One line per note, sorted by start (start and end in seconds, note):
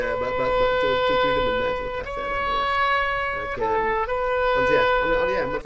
0.00 2.03 B4
2.05 3.57 C#5
3.59 4.07 A4
4.07 5.60 B4